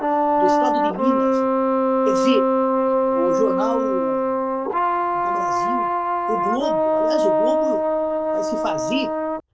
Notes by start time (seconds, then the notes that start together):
0.00 D4
0.95 C4
4.72 F4
6.59 D#4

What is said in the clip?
do Estado de Minas. Quer dizer, o jornal do Brasil, o Globo, aliás, o Globo vai se fazer